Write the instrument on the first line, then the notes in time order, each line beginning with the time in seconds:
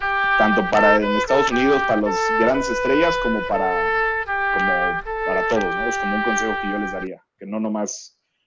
oboe
0.00 G4
0.73 A4
1.01 B4
1.27 A4
1.50 G4
2.05 A4
2.52 B4
3.52 A4
4.26 G4
5.05 A4
5.55 G4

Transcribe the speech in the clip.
tanto para en Estados Unidos, para las grandes estrellas, como para, como para todos, ¿no? Es como un consejo que yo les daría, que no nomás,